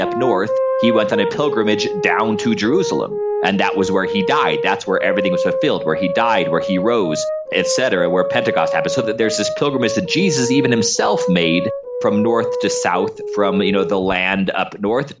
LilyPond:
\new Staff \with { instrumentName = "horn" } { \time 4/4 \tempo 4 = 137 f'4 c''4. ais'8 gis'4~ | gis'2 ais'4 gis'4 | ais'2. c''4~ | c''4 cis''2. |
dis''4 c''4 cis''2~ | cis''4 dis''4 cis''4 ais'4~ | ais'4 b'4 cis''4 b'4~ | b'4. a'8 gis'2 | }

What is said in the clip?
up north. He went on a pilgrimage down to Jerusalem. And that was where he died. That's where everything was fulfilled, where he died, where he rose, etc., where Pentecost happened. So that there's this pilgrimage that Jesus even himself made from north to south, from you know the land up north